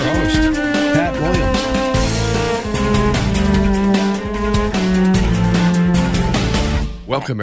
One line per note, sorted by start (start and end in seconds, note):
0.00 0.52 D#4
0.52 1.04 D4
1.04 2.10 C4
2.11 2.63 A#3
2.63 3.15 G#3
3.16 4.18 G3
4.18 4.71 G#3
4.72 5.24 F#3
5.29 6.34 F3